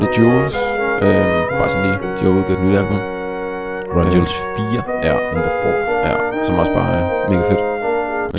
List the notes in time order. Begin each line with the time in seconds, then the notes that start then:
0.00 B3 D#4 F#4 D#5
0.27 A#3 C#4
0.48 G#3 B3 G#4 F5
0.76 C#4 A#4
1.00 D#4 B4 D#5
1.49 C#3 C#4 F5
1.99 F#3 A#4 F#5
3.87 F#4 C#5
4.85 B3 B4 D#5
5.33 A#3 G#4 F5
5.62 G#3
5.83 A#3 D4 A#4
6.31 D#4 G5
6.60 D4
6.84 C4 C5
7.08 A#3
7.32 G#3 F5
7.80 A#3 D4 A#4
8.08 G#4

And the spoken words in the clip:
the Jewels, øhm, bare sådan lige, de har udgivet et nyt album. Run Øh, Jules 4, Ja, nummer 4. ja, som også bare er mega fedt. Øh,